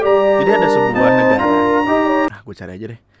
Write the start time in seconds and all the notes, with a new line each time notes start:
0.00 G3 G4 D5 A#5
0.47 D4 A#4
0.94 C4 D#4 C5 A5
1.38 D4 F4 A#4 A#5
1.84 D#4 G4 D#5
2.06 C#5